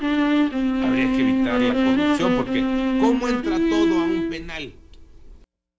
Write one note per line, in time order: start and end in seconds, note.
0.00 0.49 D4
0.51 1.48 C4
1.48 1.73 B3
1.73 1.96 C4
1.96 2.18 D4
2.18 2.43 B3
2.46 3.20 C4
3.21 3.43 B3
3.43 4.41 E4